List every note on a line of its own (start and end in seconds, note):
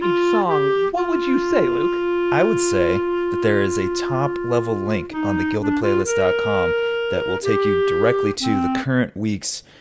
0.00 0.45 F4
0.46 0.92 G4
0.93 5.10 F4
5.10 5.57 D#4
5.59 5.81 D4
5.81 6.04 F4
6.04 7.42 A#4
7.42 8.35 G4
8.39 8.84 C4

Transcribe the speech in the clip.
each song, what would you say, Luke? I would say that there is a top level link on the gildedplaylist.com that will take you directly to the current week's